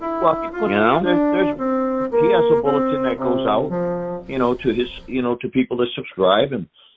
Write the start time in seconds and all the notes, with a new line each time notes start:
0.00 E4
0.51 F4
1.03 D4
1.57 C4
2.11 A#3
2.63 C4
3.16 C3
3.69 F3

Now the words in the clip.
Well, he puts you know? there, there's he has a bulletin that goes out, you know, to his you know to people that subscribe, and